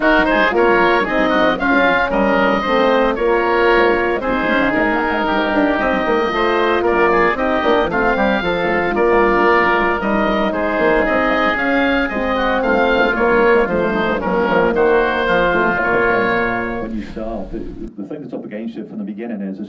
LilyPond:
<<
  \new Staff \with { instrumentName = "oboe" } { \time 4/4 \tempo 4 = 114 ais'8 c''8 cis''4 dis''4 f''4 | dis''2 cis''2 | c''4 ais'2 dis''4~ | dis''4 d''4 dis''4 f''4~ |
f''4 d''2 dis''4 | c''4 dis''4 f''4 dis''4 | f''4 cis''4 c''4 ais'4 | c''2 cis''2 | }
  \new Staff \with { instrumentName = "oboe" } { \time 4/4 fis'8 gis'8 ais'4 gis'8 fis'8 f'4 | ais'4 c''4 ais'2 | gis'2 g'2 | c''4 ais'8 gis'8 g'4 f'8 g'8 |
a'4 ais'2. | gis'2.~ gis'8 fis'8 | f'2~ f'8 dis'8 cis'4 | fis'4 f'2. | }
  \new Staff \with { instrumentName = "horn" } { \time 4/4 dis'4 f'4 dis'4 cis'4~ | cis'4 c'4 f'2 | dis'1 | f'2 dis'8 d'8 c'4 |
f'2. dis'4~ | dis'2 cis'4 c'4~ | c'4 ais4 a4 ais4~ | ais4. a8 ais2 | }
  \new Staff \with { instrumentName = "bassoon" } { \time 4/4 dis'4 ais4 c'4 cis'4 | g4 a4 ais2 | c'8 cis'8 dis'4. d'8 c'8 ais8 | a4 ais4 c'8 ais8 a8 g8 |
f4 ais4. gis8 g4 | gis8 ais8 c'4 cis'4 gis4 | a4 ais4 f4 fis8 f8 | dis4 f4 ais,2 | }
>>